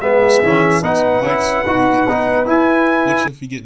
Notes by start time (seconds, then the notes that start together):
0.00 G#3 B3 G#4 E5
0.42 E3 C#4
0.81 B3 D#4 B4 F#5
1.22 C#4 E4
1.66 D#4 F#4
2.08 B3 D#4
2.45 E4 G#5